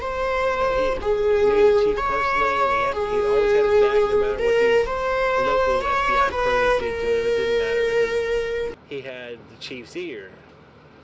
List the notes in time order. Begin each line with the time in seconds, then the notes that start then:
0.00 C5
1.01 G#4
1.97 C#5
2.92 G#4
4.38 A#4
4.86 C5
5.81 C#5
6.31 B4
6.79 A#4